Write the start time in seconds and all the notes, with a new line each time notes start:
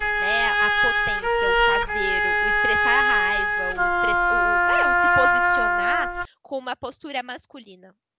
0.00 G#4
1.22 A#4
1.87 G#4
3.76 F4